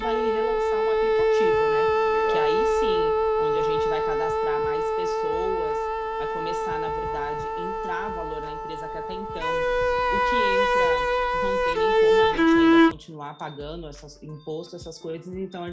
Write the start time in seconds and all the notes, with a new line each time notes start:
0.00 A4
9.40 B4
11.74 A4
12.37 E4